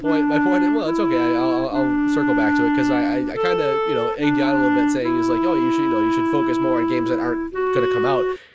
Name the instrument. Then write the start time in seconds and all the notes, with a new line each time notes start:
clarinet
0.00 D4
0.83 E4
1.70 D4
3.33 A4
4.18 D4
5.00 E4
7.51 F#4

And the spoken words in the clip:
point my point well it's okay I'll I'll, I'll circle back to it because I I, I kind of you know egged you on a little bit saying is like oh you should you know you should focus more on games that aren't going to come out